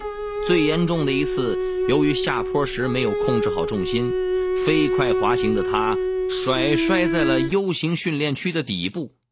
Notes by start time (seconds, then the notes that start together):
0.00 G#4
0.94 F#4
2.80 G#4
3.74 F#4
6.55 E4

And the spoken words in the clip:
最严重的一次，由于下坡时没有控制好重心，飞快滑行的他甩摔在了 U 型训练区的底部，